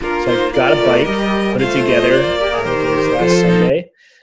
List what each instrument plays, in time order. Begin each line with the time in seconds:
0.01 cello A#3, viola D4, violin F4 A#4
0.26 viola D#4, violin C5
0.52 viola F4, violin A#4 D5
0.77 cello A3
1.04 cello G3, viola G4, violin D#5
1.58 cello A3, viola F4, violin C5 F5
1.87 violin D#5
2.11 cello A#3, violin D5
2.38 viola G4, violin A#4
2.52 viola G#4
2.64 cello D#3, viola G4, violin C5
3.18 cello F3, viola F4, violin A4
3.45 viola D#4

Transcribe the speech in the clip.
So I got a bike, put it together. I think it was last Sunday,